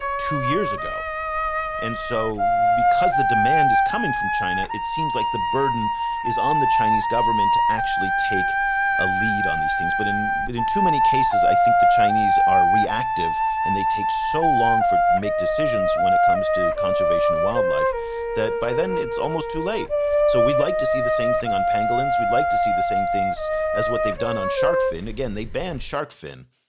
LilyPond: \new Staff \with { instrumentName = "flute" } { \time 4/4 \tempo 4 = 77 cis''4 dis''2 f''4 | g''4 gis''4 ais''2 | a''4 ais''4 g''2~ | g''4. a''4 f''4 g''8~ |
g''8 a''2 g''8 f''8 dis''8~ | dis''8 f''8 dis''8 d''4 c''8 ais'4~ | ais'4. d''4 dis''4 f''8~ | f''2 dis''4 cis''8 c''8 | }